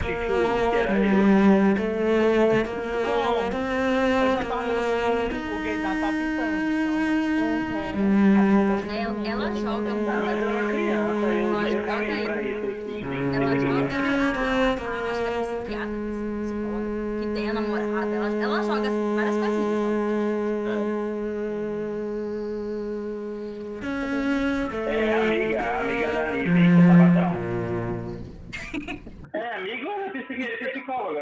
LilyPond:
\new Staff \with { instrumentName = "cello" } { \time 4/4 \tempo 4 = 68 ais4 g4 a4 ais4 | c'4 ais4 dis'2~ | dis'4 g4 gis2~ | gis2~ gis8. cis4 cis'16~ |
cis'16 c'8 ais4 gis2~ gis16~ | gis1~ | gis2. cis'4 | a4 ais4 f4 ais,4 | }